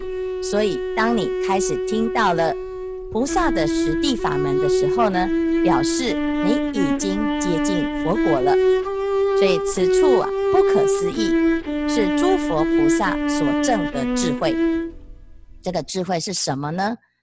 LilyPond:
\new Staff \with { instrumentName = "viola" } { \time 4/4 \tempo 4 = 129 fis'1~ | fis'2. e'4~ | e'4 fis'2 e'4~ | e'4 d'4. cis'8 d'4~ |
d'4. e'8 fis'4 g'4~ | g'4 fis'4 g'2 | e'4 d'2 e'4 | d'2 b4 e'4 | }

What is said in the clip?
所以，当你开始听到了菩萨的十地法门的时候呢，表示你已经接近佛果了。所以此处啊，不可思议，是诸佛菩萨所证的智慧。这个智慧是什么呢？